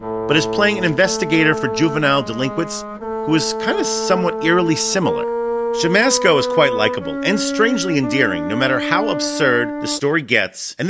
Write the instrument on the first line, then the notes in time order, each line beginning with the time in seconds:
bassoon
0.00 A2
1.02 A3
2.01 G#3
2.99 A3
5.01 A#3
5.99 B3
6.99 C#4
8.01 D4